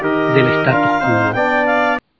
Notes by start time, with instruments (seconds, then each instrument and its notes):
0.00 tuba D#3, trombone G4, trumpet A#4, clarinet D#5
0.67 tuba D4, trombone F4, clarinet F5
1.00 tuba C4, trombone D#4, trumpet C5
1.32 tuba B3, trombone D4, trumpet D5, clarinet G5
1.65 clarinet F5